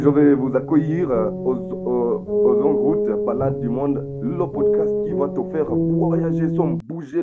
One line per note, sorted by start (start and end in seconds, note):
0.00 1.13 C#3
1.13 2.26 F#3
2.26 3.40 G#3
3.40 4.52 C#3
4.52 5.09 G#3
5.10 5.67 F#3
5.67 6.80 E3